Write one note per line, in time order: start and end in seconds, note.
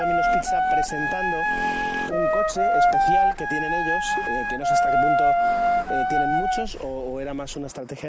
0.00 0.42 F5
0.44 0.85 F#5
0.88 2.09 G#5
2.09 2.51 D#5
2.55 2.92 F5
2.92 3.34 G5
3.37 4.60 G#5
4.60 5.84 F5
5.84 6.67 F#5